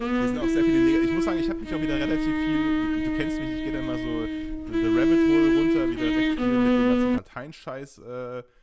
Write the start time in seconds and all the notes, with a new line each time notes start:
0.00 B3
0.41 E4
1.64 D#4
4.72 E4
5.96 D#4
6.37 B3